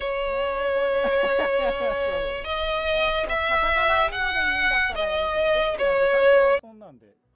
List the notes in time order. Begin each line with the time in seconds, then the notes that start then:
0.00 C#5
2.44 D#5
3.29 E5
4.11 F#5
4.95 D#5
5.78 C#5